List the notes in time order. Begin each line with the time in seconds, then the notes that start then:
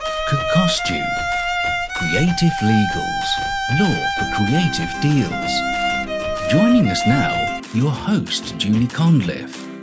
0.00 D#5
0.77 F5
1.88 F#5
2.26 G5
5.30 F5
6.07 D#5
6.84 F5